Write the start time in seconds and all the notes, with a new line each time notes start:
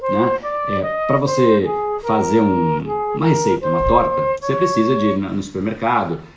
0.00 C5
0.41 D5
0.81 D#5
1.25 C5
1.61 G#4
2.02 A#4
2.83 G#4
3.19 A#4
3.60 C5
4.39 C#5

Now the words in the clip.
Né? É, Para você fazer um, uma receita, uma torta, você precisa de ir no supermercado,